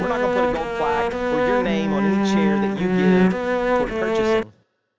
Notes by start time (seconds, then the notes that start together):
0.00 B3
0.56 A#3
1.11 B3
1.64 G3
2.79 F#3
3.31 B3
3.89 A3